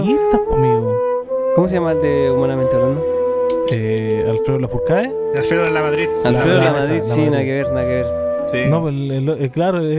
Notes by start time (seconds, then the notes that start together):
0.03 G#4
0.45 A4
0.81 B4
1.27 C5
1.71 B4
2.54 C5
2.93 B4
3.80 A4
4.67 B4
5.07 A4
7.58 D5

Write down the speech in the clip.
entrevistas, po, amigo. ¿Cómo se llama el de Humanamente Hablando? Eh, Alfredo Lafourcade. Alfredo en la Madrid. Alfredo de la la- Madrid, esa, la sí, Madrid. nada que ver, nada que ver. Sí. No, pues el, el- el- claro,